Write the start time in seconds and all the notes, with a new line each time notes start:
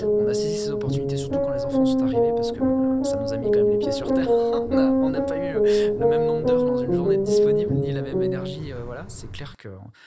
0.00 G#3
0.86 C#3
1.30 C#4
1.72 C4
2.13 A#3
2.60 C4
3.01 C#4
3.42 G#3
3.82 C#4
4.07 C4
4.26 A#3
4.70 C4
5.14 C#4
5.53 G#3
5.99 A#3
6.44 B3
6.87 F3
7.04 G3
7.25 G#3
7.69 C#3
8.12 F#3